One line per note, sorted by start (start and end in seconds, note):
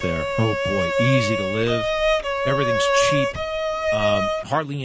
0.00 1.66 C#5
1.67 2.22 D#5
2.22 3.33 C#5
3.35 4.43 D#5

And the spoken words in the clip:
there. Oh boy, easy to live. Everything's cheap. Um, hardly